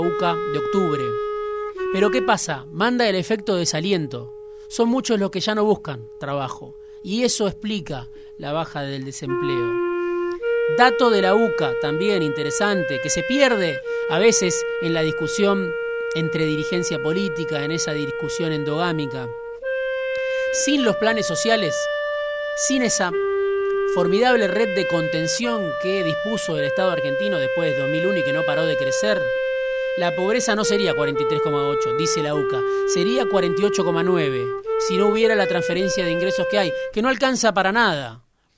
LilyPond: \new Staff \with { instrumentName = "clarinet" } { \time 4/4 \tempo 4 = 52 gis'4. fis'8 gis'2~ | gis'1 | f'4 ais'2 c''4 | ais'1~ |
ais'4 c''4 d''2 | g'4 c''4 d''4 c''4~ | c''2~ c''8 ais'8 a'4 | g'2 a'8 b'8 c''4 | }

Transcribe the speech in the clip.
UCA de octubre. Pero ¿qué pasa? Manda el efecto desaliento. Son muchos los que ya no buscan trabajo. Y eso explica la baja del desempleo. Dato de la UCA, también interesante, que se pierde a veces en la discusión entre dirigencia política, en esa discusión endogámica. Sin los planes sociales, sin esa formidable red de contención que dispuso el Estado argentino después de 2001 y que no paró de crecer, la pobreza no sería 43,8, dice la UCA, sería 48,9 si no hubiera la transferencia de ingresos que hay, que no alcanza para nada